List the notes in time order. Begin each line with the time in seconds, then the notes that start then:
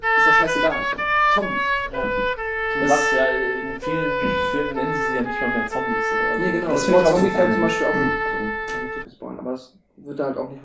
0.02 A4
0.46 B4
0.70 C#5
0.97 D5
1.41 C#5
1.92 B4
2.37 A4
3.82 B4
4.74 A4
5.24 G#4
5.70 A4
6.68 B4
7.15 A4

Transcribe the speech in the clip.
ist ja scheißegal. So. Zombies. Ja. Du Das- sagst ja, in vielen Filmen nennen sie sie ja nicht mal mehr Zombies. So. Also, Nee, genau. das Das, Wort Zombie fällt zum. Beispiel auch, also, ich nicht zu viel spoilern, aber das wird da halt auch nicht